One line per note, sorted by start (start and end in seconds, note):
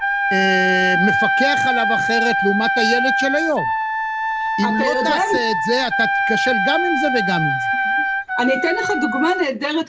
0.00 3.53 G5
3.55 5.90 A5
5.90 8.25 G5
8.27 9.44 F#5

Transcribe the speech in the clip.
אה, מפקח עליו אחרת לעומת הילד של היום. אם לא יודע... תעשה את זה, אתה תיכשל גם עם זה וגם עם זה. אני אתן לך דוגמה נהדרת